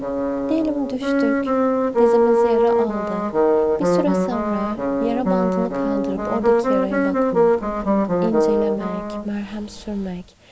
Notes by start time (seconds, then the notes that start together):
0.00 C#3
1.00 C#4
1.45 C4
1.93 A#3
2.87 G#3
3.32 D#3
3.80 F3
4.05 F#3
4.29 G#3
4.76 C#3
5.24 F#3
5.69 C#3
6.16 G#3
6.42 A#3
6.62 C4
6.90 C#4
7.13 C4
7.33 A#3
7.61 G#3
7.84 G3
8.07 F3
8.31 D#3
8.78 G#3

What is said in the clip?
Diyelim düştük, dizimiz yara aldı. Bir süre sonra yara bandını kaldırıp oradaki yaraya bakmak, incelemek, merhem sürmek,